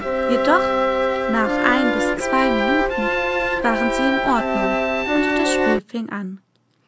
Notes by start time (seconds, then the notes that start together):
0.00 C4 G4 C5 E5
1.42 D4 F4 F5
1.82 B4
2.16 E4 G4 C5 G5
2.89 F4 A5
3.61 E4 G4 G5
4.34 C4 E5 A5
5.06 D4 F#4 D5
5.43 C5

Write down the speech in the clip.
Jedoch, nach ein bis zwei Minuten, waren sie in Ordnung, und das Spiel fing an.